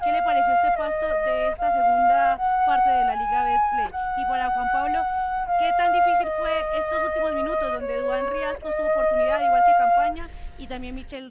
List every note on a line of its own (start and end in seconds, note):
0.00 0.76 F5
0.76 1.54 D#5
1.57 2.35 F5
2.36 3.10 F#5
3.10 3.87 G#5
3.91 5.47 F#5
5.47 6.23 F5
6.23 7.79 D#5
7.79 8.57 C#5
8.61 9.36 D#5
9.36 10.14 F5